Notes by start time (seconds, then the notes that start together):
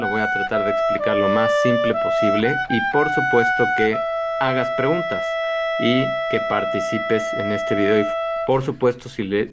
0.00 F#5
0.51 E5
0.99 D5
1.93 E5
2.42 F#5
2.68 G5
2.92 F#5
3.91 E5